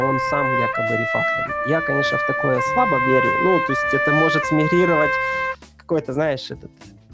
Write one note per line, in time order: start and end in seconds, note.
0.00 0.73 C5
0.73 1.47 E5
1.48 2.57 D5
2.57 3.68 C5
3.68 4.42 D5
4.42 5.53 C5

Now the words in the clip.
он сам якобы рефакторит. Я, конечно, в такое слабо верю. Ну, то есть это может смигрировать какой-то, знаешь, этот